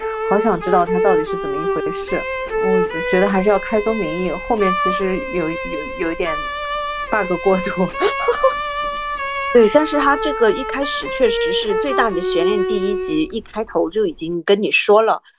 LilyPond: \new Staff \with { instrumentName = "viola" } { \time 4/4 \tempo 4 = 144 a'4. gis'8 a'4 g'4~ | g'4 c''4 a'4 b'4 | c''2. d''4 | c''2. d''4~ |
d''4 c''2 cis''4 | d''2 cis''4 a'4~ | a'2 d''8 c''8 ais'4 | a'8 g'8 fis'2. | }